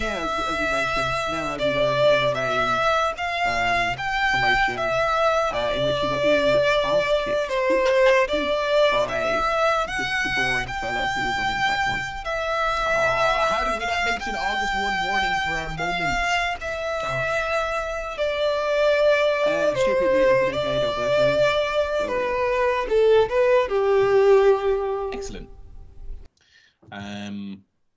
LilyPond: \new Staff \with { instrumentName = "violin" } { \time 4/4 \tempo 4 = 76 e''2 d''4 e''4 | f''4 g''4 e''4 d''4~ | d''4. c''4 d''4 e''8~ | e''8 fis''4 g''2 e''8~ |
e''4. f''8 g''2 | f''4 e''2 d''4~ | d''4 c''4 d''2 | b'4 a'8 b'8 g'2 | }